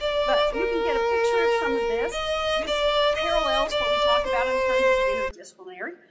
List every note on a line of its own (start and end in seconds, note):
0.00 0.52 D5
0.52 2.11 A#4
2.11 2.64 D#5
2.67 3.15 D5
3.15 3.68 D#5
3.71 4.24 D5
4.24 5.30 C5